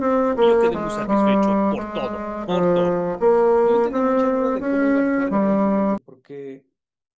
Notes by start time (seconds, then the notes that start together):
0.00 C4
0.36 A#3
0.73 G#3
1.07 G3
1.76 G#3
2.47 F3
3.19 A#3
3.91 C4
4.59 C#4
5.30 G3